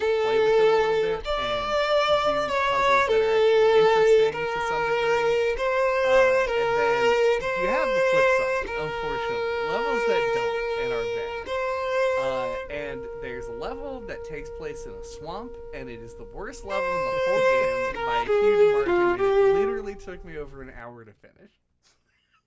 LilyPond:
\new Staff \with { instrumentName = "violin" } { \time 4/4 \tempo 4 = 97 a'2 d''2 | cis''4 a'2 ais'4~ | ais'4 c''4. ais'4. | c''2 ais'2~ |
ais'2~ ais'8 c''4.~ | c''8 ais'2.~ ais'8~ | ais'2. c''4~ | c''4 ais'8 gis'4 f'8 g'4 | }